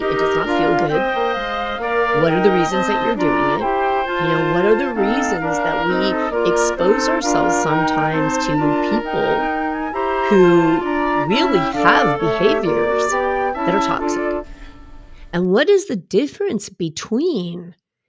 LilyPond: <<
  \new Staff \with { instrumentName = "flute" } { \time 4/4 \tempo 4 = 133 dis''4 f''4 g''4 f''4~ | f''4 g''4 a''4 ais''4 | g''4 a''2 f''4~ | f''4 dis''4 d''4 c''4 |
f''4 g''4 a''2 | g''4. gis''8 ais''4 a''4 | ais''4 a''8 g''8 f''4 e''4 | d''4 g''4 a''4 d''4 | }
  \new Staff \with { instrumentName = "oboe" } { \time 4/4 ais'2 dis''2 | d''4 dis''2 d''4 | c''2. a'4 | ais'4. a'8 ais'4 a'4 |
ais'2 c''4 ais'4~ | ais'2 c''2 | d''4 e''4 d''4 cis''4 | d''2 e''4 a'4 | }
  \new Staff \with { instrumentName = "clarinet" } { \time 4/4 g'4 f'4 c''2 | ais'2 c''4 f'4 | g'4 f'2 c'4 | d'4 dis'4 f'4 dis'4 |
f'4 dis'2 f'4 | dis'2 g'4 f'4~ | f'4 e'4 a'4. g'8 | f'8 fis'8 g'4 e'4 f'4 | }
  \new Staff \with { instrumentName = "bassoon" } { \time 4/4 dis'4 d'4 c'8 ais8 gis4 | ais4 dis'4 c'4 d'4 | e'4 f'2 dis'4 | d'4 c'4 ais4 c'4 |
d'4 dis'4 c'4 d'4 | dis'2 e'4 f'4 | d'4 cis'4 d'4 a4 | ais4 b4 cis'4 d'4 | }
>>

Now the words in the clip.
It does not feel good. What are the reasons that you're doing it? You know, what are the reasons that we expose ourselves sometimes to people who really have behaviors that are toxic? And what is the difference between